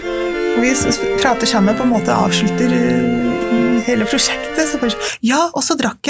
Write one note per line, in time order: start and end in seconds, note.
0.00 0.31 A3
0.00 0.65 F4
0.00 0.32 C5
0.00 1.28 F5
0.31 0.63 D4
0.31 0.64 A4
0.64 1.28 A#3
0.64 0.96 D4
0.64 0.97 G4
0.96 1.28 G3
0.96 1.60 A#4
1.28 3.20 C4
1.28 1.61 C4
1.28 1.92 E5
1.60 1.91 C3
1.60 1.76 A4
1.78 1.93 G4
1.91 3.18 F3
1.91 3.20 A4
1.91 5.09 F5
3.20 3.83 A3
3.20 3.81 F4
3.20 3.84 C5
3.81 4.15 A#3
3.81 4.77 A#4
3.81 5.09 D5
4.18 4.47 C4
4.47 4.79 D4
4.80 5.09 A#3
4.80 5.09 G#4